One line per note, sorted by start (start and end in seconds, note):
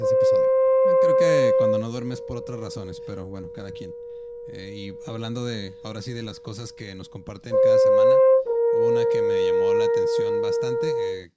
0.00 1.85 C5
1.85 7.48 A#4
7.50 8.44 C5
8.46 11.24 A#4